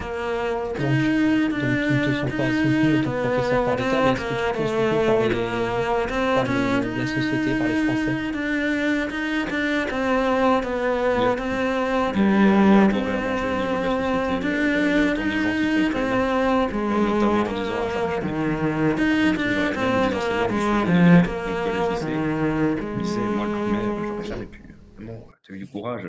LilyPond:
\new Staff \with { instrumentName = "cello" } { \time 4/4 \tempo 4 = 79 ais4 dis'4 d'4 dis'4 | b4 c'8 ais8 a4 ais4 | c'8 cis'8 dis'2 d'4 | dis'8 d'8 c'4 b4 c'4 |
g4 c'2 d'4 | dis'4 c'4 gis4 ais4 | dis4 dis'8 d'8 c'8 ais8 gis8 f8 | ais4 dis4 gis2 | }